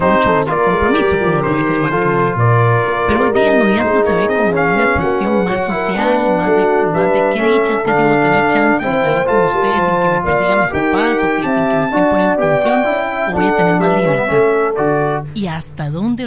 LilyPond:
<<
  \new Staff \with { instrumentName = "trumpet" } { \time 4/4 \tempo 4 = 126 c''4 d''2 c''4~ | c''4 d''2 dis''4 | c''8 cis''8 dis''8 f''4 fis''4.~ | fis''2~ fis''8 e''4.~ |
e''8 f''2 g''4 a''8~ | a''4. f''4 g''8 fis''8 g''8 | a''2 g''2 | fis''4 e''2 d''4 | }
  \new Staff \with { instrumentName = "horn" } { \time 4/4 g'8 a'8 ais'2. | a'4 ais'2. | gis'2~ gis'8 fis'8 b'8 cis''8 | ais'8 b'4 fis'4 b'4 a'8~ |
a'2~ a'8 c''4. | ais'8 c''4 d''4 ais'4. | e''4 d''2~ d''8 e''8 | a'4 b'4 a'2 | }
  \new Staff \with { instrumentName = "trombone" } { \time 4/4 dis'4 f'4 g'2 | f'2. dis'4~ | dis'4. cis'2 fis'8 | e'8 d'2. cis'8~ |
cis'8 d'2 e'4 f'8~ | f'2~ f'8 g'4.~ | g'4 fis'4 g'8 fis'8 e'4 | d'4. cis'16 b16 cis'4 fis'4 | }
  \new Staff \with { instrumentName = "tuba" } { \time 4/4 c'4 ais8 gis8 g8 f8 dis4 | f4 ais,4 ais8 gis8 g4 | gis8 ais8 c'8 cis'8 b8 ais8 gis8 fis8~ | fis8 b4 a4 g4 a8~ |
a8 d4 d'4 c'8 ais8 a8 | g8 f4 ais4 dis'4. | c'4 d'4 b4 cis'4 | d'4 g4 a4 d4 | }
>>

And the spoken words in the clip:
mucho mayor compromiso como lo es el matrimonio. Pero hoy día el noviazgo se ve como una cuestión más social, más de, más de qué dicha es que así voy a tener chance de salir con usted sin que me persigan mis papás o que sin que me estén poniendo atención o voy a tener más libertad. Y hasta dónde